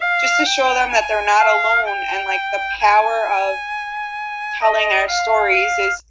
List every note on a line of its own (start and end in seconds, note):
0.00 0.45 F5
0.45 0.89 G5
0.89 1.35 G#5
1.39 1.85 F5
1.86 2.78 G5
2.79 4.61 G#5
4.61 5.07 D#5
5.07 5.99 F5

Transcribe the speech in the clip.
just to show them that they're not alone and like the power of telling our stories is